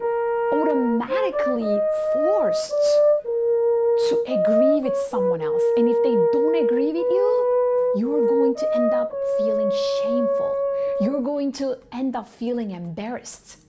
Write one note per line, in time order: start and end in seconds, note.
0.00 1.06 A#4
1.08 1.32 C5
1.32 1.59 D5
1.61 2.68 D#5
2.69 3.23 D5
3.24 4.28 A#4
4.28 4.81 D#5
4.82 5.08 C#5
5.11 5.38 B4
5.38 6.94 A#4
6.94 8.01 B4
8.02 8.55 A#4
8.55 9.09 D#5
9.09 11.24 C#5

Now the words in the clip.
automatically forced to agree with someone else. And if they don't agree with you, you're going to end up feeling shameful. You're going to end up feeling embarrassed.